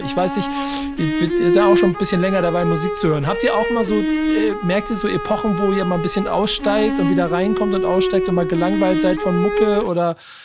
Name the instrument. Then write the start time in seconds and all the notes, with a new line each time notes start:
viola
0.00 C#4
0.97 D#4
1.29 F4
1.94 G#4
3.26 A#4
3.88 D#4
4.49 G#4
6.59 C#4
7.25 F#4
8.54 D#4
9.16 G#4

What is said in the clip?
Ich weiß nicht, ihr seid ja auch schon ein bisschen länger dabei, Musik zu hören. Habt ihr auch mal so, äh, merkt ihr so Epochen, wo ihr mal ein bisschen aussteigt und wieder reinkommt und aussteigt und mal gelangweilt seid von Mucke oder